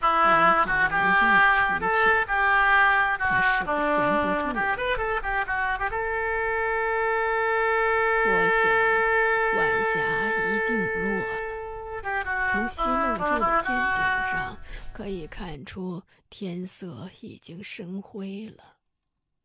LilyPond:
\new Staff \with { instrumentName = "oboe" } { \time 4/4 \tempo 4 = 132 e'4. fis'8 g'2 | a'4 g'2 fis'4 | d'2 g'8 b'8 a'8 g'8 | fis'8. g'16 a'2.~ |
a'1~ | a'1~ | a'2~ a'8 g'8 fis'4 | e'4 d'8 e'8 fis'2 | }